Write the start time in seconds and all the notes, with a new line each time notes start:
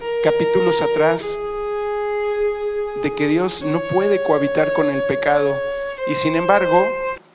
0.00 A#4
1.20 G#4
3.60 C#5
5.97 C5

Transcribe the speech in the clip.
capítulos atrás de que Dios no puede cohabitar con el pecado. Y sin embargo,